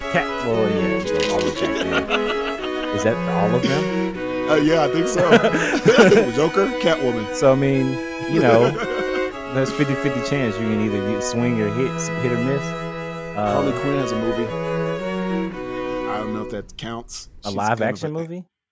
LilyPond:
<<
  \new Staff \with { instrumentName = "violin" } { \time 4/4 \tempo 4 = 116 e''4 dis''8 cis''8 b'4 cis''8 dis''8 | e''4 dis''4 cis''2 | b'4 dis''4 e''4 fis''4~ | fis''2. gis''4~ |
gis''4 fis''4 e''2~ | e''4 dis''4 e''2~ | e''2 fis''8 e''8 dis''4 | cis''2 b'2 | }
  \new Staff \with { instrumentName = "violin" } { \time 4/4 cis''8 b'8 a'4 gis'8 fis'8 e'8 fis'8 | gis'4 fis'8 b'4. ais'4 | fis'4 b'2.~ | b'1~ |
b'4 c''4 cis''2~ | cis''4 b'2.~ | b'2 cis''4. b'8~ | b'4 ais'4 fis'2 | }
  \new Staff \with { instrumentName = "viola" } { \time 4/4 gis'4 fis'8 e'8 dis'4 cis'4 | b8 cis'8 dis'4 gis'4 fis'8 e'8 | dis'4 fis'4 gis'4 dis'4~ | dis'2. e'4~ |
e'4 fis'4 gis'2 | fis'2 gis'2~ | gis'2 fis'4. gis'16 a'16 | gis'4 fis'8 e'8 dis'2 | }
  \new Staff \with { instrumentName = "cello" } { \time 4/4 cis'4 fis4 gis4 a4 | gis8 ais8 b4 f4 fis4 | b,4 b8 ais8 gis8 e8 b4~ | b2. e'4~ |
e'4 dis'4 cis'2 | ais4 b4 e2~ | e2 ais4 b4 | e4 fis4 b,2 | }
>>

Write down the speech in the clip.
Cat well, yeah, you go all the way back there. Is that the, all of them? Uh, yeah, I think so. Joker, Catwoman. So I mean, you know, there's 50-50 chance you can either swing or hit hit or miss. Uh, Harley Quinn has a movie. I don't know if that counts. a She's live action a- movie?